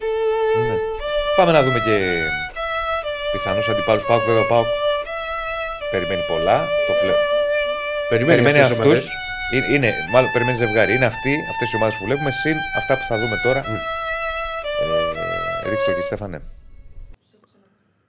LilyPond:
\new Staff \with { instrumentName = "violin" } { \time 4/4 \tempo 4 = 119 a'2 d''4 e''4 | fis''4 e''4 d''2 | cis''4 d''4 e''4. d''8~ | d''1~ |
d''2 fis''4. g''8 | a''4 g''4 a''2 | g''2 fis''4 e''4~ | e''4 d''4 e''4 cis''4 | }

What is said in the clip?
ναι. Πάμε να δούμε και πιθανούς αντιπάλους Πάουκ. Βέβαια, ο Πάουκ περιμένει πολλά. Το Περιμένει φλε... αυτούς, συν. Περιμένει, Περιμένει αυτές τις ομάδες. αυτού. Είναι, είναι, μάλλον περιμένει ζευγάρι. Είναι αυτοί, αυτές οι ομάδες που βλέπουμε, συν αυτά που θα δούμε τώρα. Ναι. Ε, ρίξτε το κύριε Στέφανε. Τους